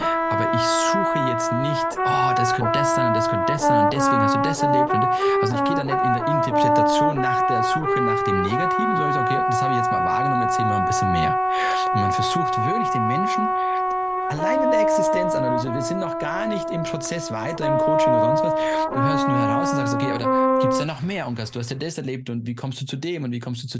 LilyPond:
\new Staff \with { instrumentName = "trombone" } { \time 4/4 \tempo 4 = 92 e'2. fis'4 | e'4. d'8 cis'4 d'8 fis'8 | g'8 cis'8 fis'8 e'8 d'4 fis'4 | g'4 fis'2.~ |
fis'1~ | fis'2 dis'2 | e'2. dis'4~ | dis'4 cis'2 c'4 | }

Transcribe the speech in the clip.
Aber ich suche jetzt nicht, oh, das könnte das sein und das könnte das sein und deswegen hast du das erlebt. Und also ich gehe da nicht in der Interpretation nach der Suche nach dem Negativen, sondern ich sage, okay, das habe ich jetzt mal wahrgenommen, erzähl mir ein bisschen mehr. Und man versucht wirklich den Menschen allein in der Existenzanalyse, wir sind noch gar nicht im Prozess weiter, im Coaching oder sonst was. Du hörst nur heraus und sagst, okay, aber da gibt's ja noch mehr, Unkas, du hast ja das erlebt und wie kommst du zu dem und wie kommst du zu